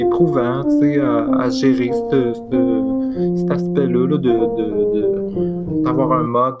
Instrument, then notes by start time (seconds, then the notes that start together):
tuba
0.00 F4
0.62 D4
1.25 C4
1.87 A#3
2.52 C4
3.15 F3
4.28 F4
4.38 A#3
4.70 G#3
5.00 G3
5.35 F3
5.67 D#3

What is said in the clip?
éprouvant, tu sais, à, gérer cet aspect-là là, de, de, d'avoir un mode